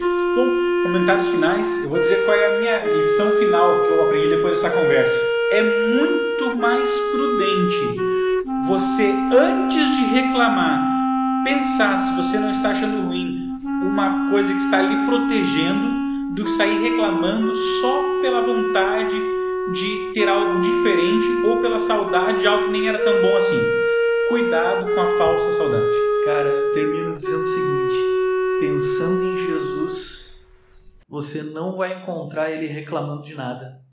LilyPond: \new Staff \with { instrumentName = "clarinet" } { \time 4/4 \tempo 4 = 64 f'2 ais'4 gis'4~ | gis'4 ais'2 gis'4~ | gis'8 fis'8 c'2.~ | c'2~ c'8 cis'4.~ |
cis'4. e'4 fis'4.~ | fis'4. f'2 fis'8~ | fis'8 ais'2 gis'4.~ | gis'4 fis'2. | }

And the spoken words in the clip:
Bom, comentários finais. Eu vou dizer qual é a minha lição final que eu aprendi depois dessa conversa. É muito mais prudente você, antes de reclamar, pensar se você não está achando ruim uma coisa que está lhe protegendo do que sair reclamando só pela vontade de ter algo diferente ou pela saudade de algo que nem era tão bom assim. Cuidado com a falsa saudade. Cara, termino dizendo o seguinte: pensando em Jesus, você não vai encontrar ele reclamando de nada.